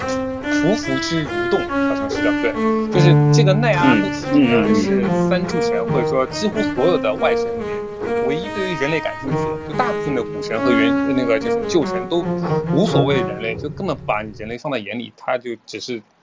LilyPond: \new Staff \with { instrumentName = "double bass" } { \time 4/4 \tempo 4 = 142 c'4 d'4 e'4 f'4 | cis'4 d'4 a4 d4~ | d4 d'4 c'8 ais8 a8 g8 | f4 ais4 dis4 dis'8 d'8 |
c'4 ais4 gis4 ais4 | dis'2 dis4 gis4~ | gis4 cis'2 ais8 gis8 | fis4 f8 dis8 f8 cis8 fis4 | }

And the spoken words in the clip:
匍匐之蠕动，好像是叫对，就是这个奈阿拉托提普呢是三柱神或者说几乎所有的外神里面唯一对于人类感兴趣的，就大部分的古神和原那个就是旧神都无所谓人类，就根本不把你人类放在眼里，他就只是。